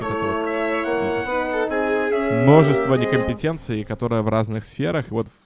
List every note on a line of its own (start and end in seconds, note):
0.00 0.84 A3
0.00 1.28 E4
0.00 0.42 C#5
0.00 1.27 C#5
0.45 0.83 E5
0.83 1.24 A#3
0.83 1.67 F#5
1.24 1.66 B3
1.24 2.11 D#4
1.24 1.48 B4
1.52 1.70 A4
1.68 2.10 C4
1.68 2.52 G#4
1.68 2.11 G#5
2.10 2.94 C#4
2.10 2.53 C#4
2.10 2.94 E5
2.52 2.96 A#3
2.52 2.94 G4
2.94 3.39 G#3
2.94 3.38 C4
2.94 3.36 G#4
2.94 3.36 D#5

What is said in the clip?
вот это вот множество некомпетенций, которое в разных сферах, и вот